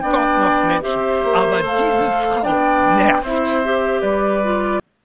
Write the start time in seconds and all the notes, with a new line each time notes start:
0.00 B3 D4 D5 G5
0.81 C4 G4 C5 E5
1.23 A#3
1.60 A3 A4 F5
2.42 B3 D4 D5 G5
3.22 C4 E4 C5 E5
3.64 G4
4.01 G3 B4 D5
4.43 F4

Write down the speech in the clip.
Gott noch Menschen, aber diese Frau nervt.